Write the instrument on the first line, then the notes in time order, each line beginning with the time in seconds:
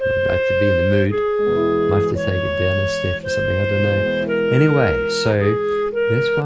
clarinet
0.00 C5
1.09 G#4
2.14 C#5
3.23 C5
4.27 A#4
5.38 G#4
5.92 A#4